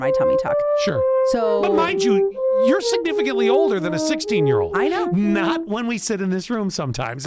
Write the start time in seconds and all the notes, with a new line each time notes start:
0.00 C5
0.45 D5
0.92 C5
1.39 A#4
1.62 G#4
1.86 G4
2.34 C5
2.81 A#4
3.07 G#4
3.29 G4
3.76 D#4
4.23 G#4
4.70 G4
4.94 F4
5.22 E4